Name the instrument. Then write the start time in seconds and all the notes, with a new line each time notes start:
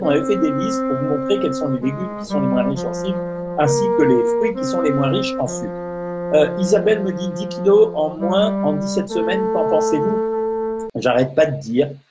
bassoon
0.00 C4
1.80 G#3
2.29 G3
2.74 F3
3.62 A#3
4.53 C4
5.45 F3
8.18 G3
9.08 A3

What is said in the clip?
On avait fait des listes pour vous montrer quels sont les légumes qui sont les moins riches en sucre, ainsi que les fruits qui sont les moins riches en sucre. Euh, Isabelle me dit 10 kilos en moins en 17 semaines. Qu'en pensez-vous? J'arrête pas de dire